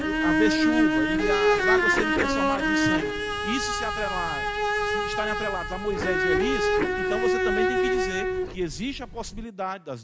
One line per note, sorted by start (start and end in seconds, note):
0.00 1.19 D#4
1.19 1.59 G#4
1.59 1.78 F#4
1.78 1.98 F4
2.00 2.20 D#4
2.21 2.59 C#4
2.59 2.99 D#4
2.99 6.01 G#4
6.03 6.40 F#4
6.40 6.81 G#4
6.83 8.44 F#4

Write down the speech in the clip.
haver chuva e as águas serem transformadas em sangue, isso se atrelar, se estarem atrelados a Moisés e Elias, então você também tem que dizer que existe a possibilidade das